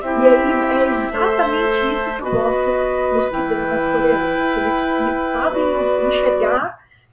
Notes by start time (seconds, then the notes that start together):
0.00 C4 E4 G4 E5
1.11 A3 A4 C5
2.20 B3 F#4 B4 D#5
3.30 E3 E4 G5
4.38 E4
5.48 B3 F#4 D5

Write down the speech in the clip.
E aí é exatamente isso que eu gosto nos dramas coreanos, que eles fazem eu enxergar